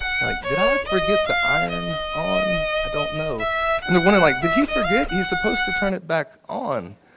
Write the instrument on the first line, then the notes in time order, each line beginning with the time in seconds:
violin
0.00 F#5
0.43 C#5
0.85 D#5
1.26 F5
1.68 D#5
3.39 E5
3.81 F#5
4.42 E5
4.68 D#5
4.84 F5
5.08 F#5